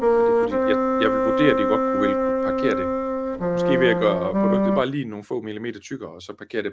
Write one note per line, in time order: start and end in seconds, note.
0.00 0.48 A#3
0.50 3.38 C4
3.39 4.32 F3
4.32 4.80 G3